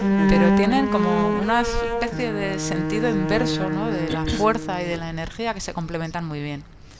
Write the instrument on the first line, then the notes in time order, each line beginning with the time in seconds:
cello
0.00 G3
0.73 G#3
1.42 A#3
2.11 D#3